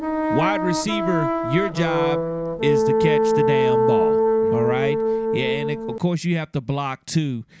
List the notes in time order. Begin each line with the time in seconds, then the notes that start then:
0.00 D#4
0.86 E4
1.73 E3
2.57 A3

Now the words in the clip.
Wide receiver, your job is to catch the damn ball. Mm-hmm. all right. Yeah, and it- of course you have to block too